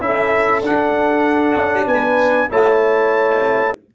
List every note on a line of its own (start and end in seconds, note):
0.00 0.62 C#4
0.00 0.62 E4
0.00 1.86 A4
0.00 0.63 E5
0.62 1.54 D4
0.62 2.49 D4
0.62 1.87 F#5
1.55 1.86 C#4
1.86 2.48 B3
1.86 2.47 B4
1.86 2.48 G#5
2.49 3.74 A3
2.49 3.73 E4
2.49 3.74 C#5
2.49 3.74 A5